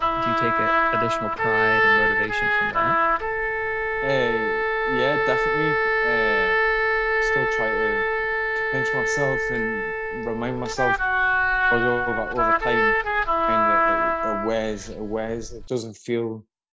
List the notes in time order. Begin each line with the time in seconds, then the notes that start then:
0.00 E4
1.38 A4
2.28 G#4
2.73 E4
3.20 A4
10.76 G4
10.98 F#4
12.35 E4
12.60 A4
13.04 G#4
13.26 E4